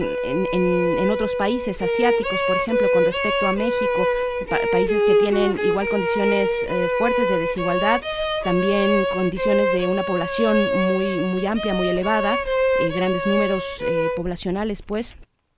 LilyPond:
\new Staff \with { instrumentName = "violin" } { \time 4/4 \tempo 4 = 135 b'1 | ais'4 cis''4 b'4 cis''4 | b'2 ais'4 gis'4 | fis'8 gis'8 ais'2 b'4~ |
b'4 cis''4 dis''4 cis''4~ | cis''4 c''4 cis''2~ | cis''2 dis''4 cis''4 | c''4 cis''2 b'4 | }